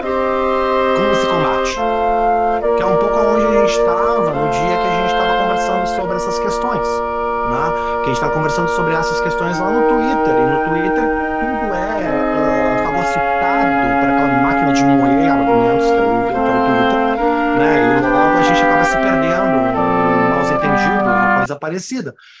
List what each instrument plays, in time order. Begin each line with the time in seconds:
0.00 bassoon C4, clarinet G4, oboe C5, flute D#5
1.73 bassoon A3, clarinet F4, flute F5
2.61 bassoon A#3, oboe A#4, flute D5
4.31 bassoon A3, oboe C5, flute F5
6.02 bassoon A#3, oboe A#4, flute D5
9.45 bassoon D#3, clarinet D#4, flute G5
11.18 bassoon D#4
12.00 bassoon C4, oboe G#4, flute D#5
12.87 bassoon C#4, clarinet C#4, flute F5
13.73 bassoon C#3
14.63 bassoon C#4
15.46 bassoon A#3, oboe A#4
16.32 bassoon A3, clarinet C4, oboe C5
17.17 bassoon A#3, clarinet D4, oboe A#4
17.61 oboe G#4
18.02 bassoon B3, oboe G4, flute G5
18.45 flute F5
18.87 bassoon C4, clarinet C4, flute E5
19.73 bassoon F3, oboe A4, flute D5
20.60 bassoon G3, clarinet B3, oboe G4
21.05 oboe F4